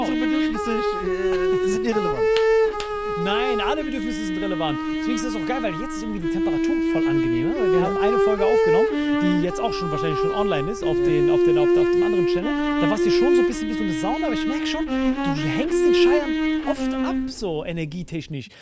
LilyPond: \new Staff \with { instrumentName = "viola" } { \time 4/4 \tempo 4 = 111 dis'4 gis'4 fis'4. gis'8 | a'4 gis'2 dis'4~ | dis'2.~ dis'8 e'8~ | e'2 fis'8 g'4 a'8~ |
a'8 d'4 g'2~ g'8 | f'2. d'4 | f'4 dis'2~ dis'8 c'8 | cis'8 dis'8 f'4 dis'8. cis'16 c'4 | }